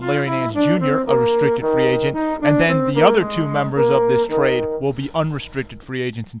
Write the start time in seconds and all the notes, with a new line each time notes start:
0.00 F4
0.25 E4
0.54 D4
0.80 C4
1.06 A#3
1.60 D#3
2.13 D#4
2.40 D4
2.67 C4
2.94 A#3
3.18 G#3
3.75 A#3
4.28 D#3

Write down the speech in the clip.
Larry Nance Jr., a restricted free agent. And then the other two members of this trade will be unrestricted free agents in